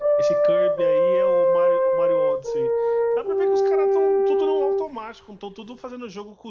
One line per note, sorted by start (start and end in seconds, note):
0.00 0.77 D5
0.77 2.41 C5
2.44 3.24 A#4
3.24 4.88 G4